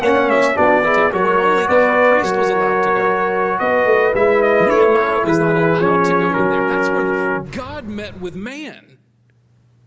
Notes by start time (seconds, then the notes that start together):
0.00 A#3 C#4 C#5 F#5
0.29 E5
0.54 B3 D4 F#4 D5
0.83 E4 G#4
1.11 F#3 F#4 A#4 C#5
1.67 B3 B4 D5
2.21 F#3 A#4 C#5
3.58 B3 B4 D#5
3.85 A3
4.14 G#3 E4 E5
4.42 D#5
4.69 A3 C#5
4.99 A4
5.22 E3 G#4 B4
5.79 F3 C#4 C#5
6.33 F#3 F#4 A#4